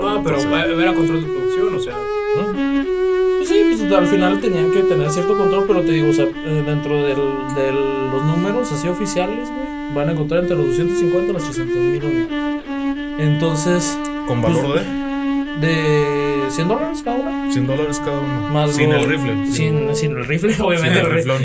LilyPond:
\new Staff \with { instrumentName = "viola" } { \time 4/4 \tempo 4 = 95 cis'8 d'8 e'4 fis'4 gis'4 | cis'8 fis'4 e'8 d'4 fis'4 | g'4 e'4 d'2~ | d'1~ |
d'8 f'4. d'16 e'16 f'8 e'8 d'8 | cis'8 d'2. cis'8~ | cis'8 d'2~ d'8 cis'4 | d'2 cis'4 a4 | }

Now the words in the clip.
No, pero entonces, era control de producción, o sea. ¿Mm? Pues sí, pues al final tenían que tener cierto control, pero te digo, o sea, eh, dentro del, de los números así oficiales, güey, van a encontrar entre los 250 y las 300 mil unidades. Entonces, Con Pues, valor de de 100 dólares cada una. 100 dólares cada uno. Más sin lo- el rifle. Sin, sin el rifle, obviamente. el el, ri- riflón.